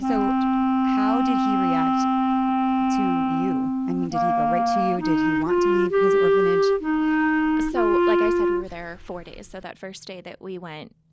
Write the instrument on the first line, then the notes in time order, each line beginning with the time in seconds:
clarinet
0.00 C4
4.10 A#3
4.98 D#4
5.45 F4
5.90 G4
6.80 D#4
7.72 F4